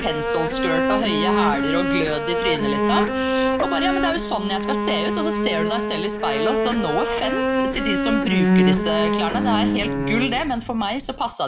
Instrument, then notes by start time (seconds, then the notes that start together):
cello
0.00 A#3
0.51 C4
1.04 G#3
1.53 C#4
2.07 A#3
2.59 G#3
3.07 C4
3.62 C#4
4.14 G#3
6.20 A3
6.73 A#3
7.21 C4
7.76 C#4
8.26 F#3
8.76 G#3
9.32 G#2
9.81 C#3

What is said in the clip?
penselskirt og høye hæler og glød i trynet. liksom. Og bare, ja, men Det er jo sånn jeg skal se ut, og så ser du deg selv i speilet. og så No offence til de som bruker disse klærne, det er helt gull, det, men for meg så passa